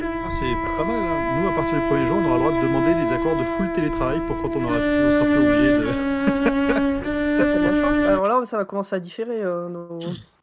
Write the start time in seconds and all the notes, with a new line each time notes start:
0.00 E4
4.68 D4
5.83 C#4
7.04 D4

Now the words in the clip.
Ah, c'est pas mal. Hein. Nous, à partir du 1er juin, on aura le droit de demander des accords de full télétravail pour quand on aura pu, on sera plus obligé de t'as de la chance. Alors là, ça va commencer à différer euh, nos...